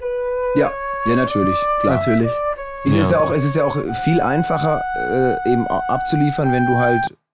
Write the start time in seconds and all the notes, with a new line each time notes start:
0.00 B4
0.63 C#5
1.27 D5
1.89 E5
2.23 D5
2.56 C#5
3.86 F#5
6.43 G5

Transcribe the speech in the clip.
Ja, ja, natürlich, klar. Natürlich. Es, ja. Ist ja auch, es ist ja auch viel einfacher, äh, eben abzuliefern, wenn du halt,